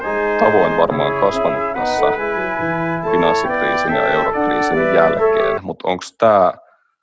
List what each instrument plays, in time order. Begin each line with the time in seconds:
0.00 tuba G#3, trombone D#4, trumpet C5, flute G#5
0.89 tuba C#3, trombone E4, trumpet G#4, flute C#5
1.32 tuba C#4, flute E5
1.73 tuba B3, trombone D#4, trumpet B4, flute F#5
1.97 tuba A3
2.16 tuba G#3, trombone E4, flute G#5
2.35 tuba F#3
2.59 tuba E3
3.02 tuba A3, trumpet C#5, flute A5
3.44 tuba B3, trumpet D5, flute G5
3.88 tuba C#4, trombone A4, trumpet E5
4.32 tuba D4, trumpet D5, flute F#5
4.70 tuba G3, trombone B4, flute E5
5.17 tuba A3, trombone A4, trumpet C#5
5.38 trombone G4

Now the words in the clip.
tavoin varmaan kasvanut tässä finanssikriisin ja eurokriisin jälkeen, mutta onko tämä